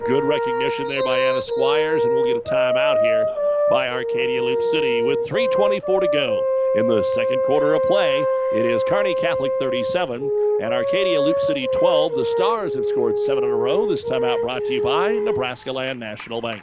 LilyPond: \new Staff \with { instrumentName = "horn" } { \time 4/4 \tempo 4 = 124 ais'2 c''4 ais'4~ | ais'4 dis''2 d''4 | ais'2. c''4 | d''4 c''2.~ |
c''1~ | c''4 gis'4 cis''2 | c''4 ais'4 gis'2~ | gis'4 ais'4 gis'2 | }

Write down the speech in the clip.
Good recognition there by Anna Squires, and we'll get a timeout here by Arcadia Loup City with 3.24 to go. In the second quarter of play, it is Kearney Catholic 37 and Arcadia Loup City 12. The Stars have scored seven in a row. This time out brought to you by Nebraska Land National Bank.